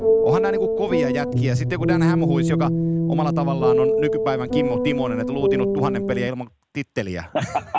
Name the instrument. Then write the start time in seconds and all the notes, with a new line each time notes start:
tuba
0.00 A3
0.89 B3
1.32 B2
1.80 E3
3.59 A3
4.50 B3
5.39 G3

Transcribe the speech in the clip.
Onhan nämä niinku kovia jätkiä. Sitten joku Dan Hamhuis, joka omalla tavallaan on nykypäivän Kimmo Timonen, että luutinut tuhannen peliä ilman titteliä.